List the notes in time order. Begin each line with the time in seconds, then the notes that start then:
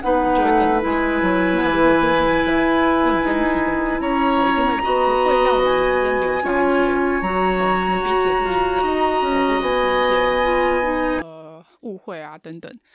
0.00 B3 D#4 B4 F#5
0.42 A3
0.80 G#3 E4 G#5
1.21 F#3
1.63 E3
2.44 E4
3.23 D#4
4.00 C#4 C#5 A#5
4.82 B3 F#4 D#5
5.64 G#5
6.42 C#4 F4 C#5
7.21 F#3 F#4 A#5
8.01 F#4
8.44 F4
8.82 D#4 D#5
9.21 C#4
9.61 B3 G#5
10.43 F4
10.82 D#4